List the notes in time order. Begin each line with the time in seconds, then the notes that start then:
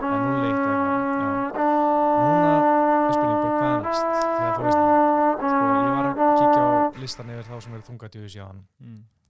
0.00 C#4
1.55 D4
3.82 E4
4.60 D4
5.40 C#4
6.15 D4